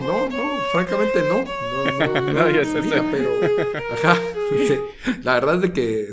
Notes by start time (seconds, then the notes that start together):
0.00 C5
0.30 C#5
0.87 C5
1.45 C#5
2.05 F#4
2.35 F4
2.62 D#4
3.18 G#4
3.77 A#4
4.33 G#4